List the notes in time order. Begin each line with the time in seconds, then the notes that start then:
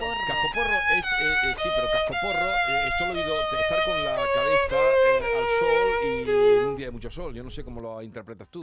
0.00 A#5
0.54 G#5
1.02 F#5
1.57 D#5
2.12 F5
3.14 D#5
4.16 C#5
4.70 C5
5.20 A#4
6.25 G#4